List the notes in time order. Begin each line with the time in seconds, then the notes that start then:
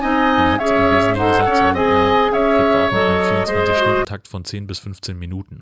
0.00 C4 D#4 D#5 G#5
0.58 C#4 G#4 C#5 E5
1.14 D#4 A4 C5 F#5
1.45 C#4 C#5
1.72 C4 G#4 D#5 G#5
2.31 C#4 C#5 E5
2.91 F#3 A4 D#5
3.46 G#3 G#4 C5
3.76 F#4